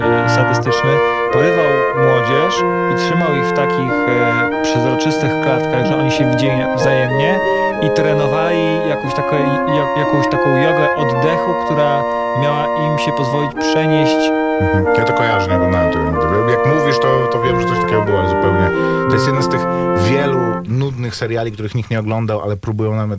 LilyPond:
<<
  \new Staff \with { instrumentName = "trumpet" } { \time 4/4 \tempo 4 = 93 ais'4 d''4 dis''4 d''4 | c''2 f''4 g''4~ | g''2 gis''16 g''16 gis''8 ais''4 | gis''2. ais''4 |
gis''4 ais''16 a''16 ais''2~ ais''8~ | ais''4 g''2 f''4 | dis''4 d''2 c''4 | ais'2 a'2 | }
  \new Staff \with { instrumentName = "horn" } { \time 4/4 f'4 ais'4 c''4 ais'4~ | ais'4 a'4 ais'2~ | ais'2 c''4 cis''4 | c''2 cis''2 |
c''4 cis''4 d''2~ | d''4 ais'2.~ | ais'8 a'8 ais'2~ ais'8 a'8 | g'2 f'2 | }
  \new Staff \with { instrumentName = "trombone" } { \time 4/4 d'4 f'2.~ | f'2. dis'4~ | dis'1~ | dis'2 f'2~ |
f'1~ | f'4 dis'2 d'4 | dis'4 f'2~ f'8. dis'16 | d'4 c'2. | }
  \new Staff \with { instrumentName = "tuba" } { \time 4/4 ais,4 ais4 a4 ais4 | f2 d'4 dis'4 | dis4 dis'8 d'8 c'8 ais8 gis8 g8 | gis2 cis'8 c'8 cis'8 dis'8 |
f'4 ais2.~ | ais4 dis'2 ais4 | c'4 ais2 f4 | g8 f8 e8 c8 f2 | }
>>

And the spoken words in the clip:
y, sadystyczny, porywał młodzież i trzymał ich w takich y, przezroczystych klatkach, że oni się widzieli wzajemnie i trenowali jakąś, taką, jakąś taką jogę oddechu, która miała im się pozwolić przenieść Mhm. Ja to kojarzę, nie oglądałem tego nigdy. Jak mówisz, to, to wiem, że coś takiego było, ale zupełnie... To jest jeden z tych wielu nudnych seriali, których nikt nie oglądał, ale próbują nam